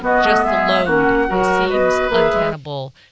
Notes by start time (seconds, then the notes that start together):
0.00 B3 F#4 D#5
0.23 A3
0.44 G#3 G#4 E5
0.84 A#3 C#4 F#4 F#5
1.28 F#3 F#4 A#4
1.69 B3 B4 D#5
2.09 A#3 G#4 E5
2.33 G#3